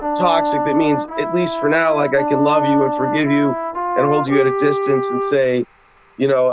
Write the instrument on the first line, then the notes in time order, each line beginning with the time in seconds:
trombone
0.00 D4
1.07 E4
2.14 D4
3.22 E4
3.74 F4
4.30 G4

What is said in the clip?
toxic that means at least for now like i can love you and forgive you and hold you at a distance and say you know